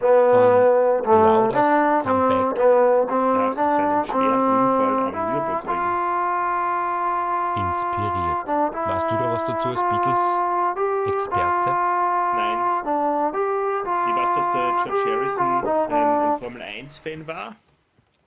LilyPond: \new Staff \with { instrumentName = "trombone" } { \time 4/4 \tempo 4 = 117 b2 a4 d'4 | c'4 b4 c'4 d'4 | c'2 e'4 f'4~ | f'1~ |
f'8 d'8 e'2 f'4~ | f'4 g'4 f'2~ | f'4 d'4 g'4 f'4~ | f'4 g'4 f'8 dis'8 d'4 | }